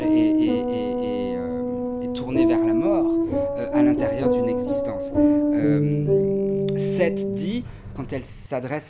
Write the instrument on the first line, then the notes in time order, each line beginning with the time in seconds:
tuba
0.00 D#4
0.46 B3
2.34 E4
3.30 C#4
3.71 D4
3.98 C#4
4.22 B3
4.66 C#4
5.14 D4
5.60 D3
6.06 G3